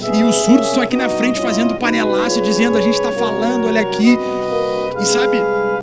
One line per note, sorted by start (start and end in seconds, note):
0.00 0.45 G#3
0.00 0.44 B3
0.00 0.88 G#4
0.00 0.90 E5
0.44 0.90 A#3
0.44 0.89 C#4
0.88 1.34 B3
0.88 1.33 D#4
0.88 1.33 F#4
0.88 1.79 D#5
1.33 1.78 C#4
1.33 1.78 E4
1.33 1.79 F4
1.79 2.24 D#4
1.79 2.25 F#4
1.79 3.13 B4
1.79 2.24 B4
2.24 2.69 F4
2.24 3.14 G#4
2.24 4.03 C#5
2.71 3.15 C#4
3.14 3.59 A#3
3.14 4.90 F#4
3.14 4.03 A#4
3.59 4.03 F#3
4.03 4.48 B3
4.03 5.81 B4
4.03 4.92 D#5
4.49 4.94 A#3
4.90 5.81 G#3
4.90 5.80 G#4
4.90 5.81 F5